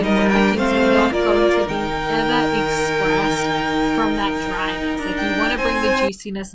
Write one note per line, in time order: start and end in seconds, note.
0.00 0.55 G3
0.00 0.28 D#4
0.00 0.56 A#4
0.00 0.28 D#5
0.28 0.57 D4
0.28 0.56 G5
0.55 1.10 A3
0.55 1.11 C4
0.55 1.11 C5
0.55 1.12 F5
1.11 1.66 A#3
1.11 1.66 F4
1.11 5.55 A#4
1.11 1.68 D5
1.66 4.45 D#3
1.66 6.09 D#4
1.66 5.00 G5
4.45 4.98 D#4
4.98 5.54 D4
4.98 5.14 A#5
5.17 5.57 G5
5.56 6.09 C4
5.56 6.09 C5
5.56 6.09 G#5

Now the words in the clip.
and work is not going to be ever expressed from that dryness. Like you want to bring the juiciness